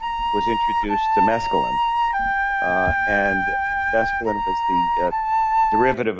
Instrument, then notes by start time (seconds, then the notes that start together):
flute
0.00 A#5
0.88 A5
1.30 A#5
2.12 G5
4.24 A#5
5.09 A5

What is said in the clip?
was introduced to mescaline. uh, and mescaline was the uh, derivative